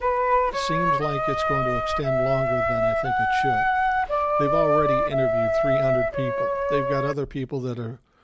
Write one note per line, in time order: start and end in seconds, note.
0.00 0.51 B4
0.52 0.99 C#5
0.99 2.01 D#5
2.03 3.03 E5
3.03 4.05 F#5
4.08 5.10 D5
5.10 6.12 E5
6.12 7.13 C#5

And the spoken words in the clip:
seems like it's going to extend longer than I think it should. They've already interviewed 300 people. They've got other people that are